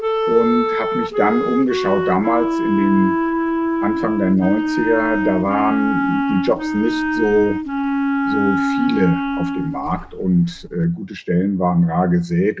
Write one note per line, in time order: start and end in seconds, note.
0.00 1.09 A4
1.11 1.66 G#4
1.66 2.20 F#4
2.20 4.38 E4
4.38 5.44 D#4
5.44 6.54 C#4
6.56 7.64 D#4
7.64 9.82 C#4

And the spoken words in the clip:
und habe mich dann umgeschaut. Damals in den Anfang der 90er, da waren die Jobs nicht so so viele auf dem Markt und äh, gute Stellen waren rar gesät.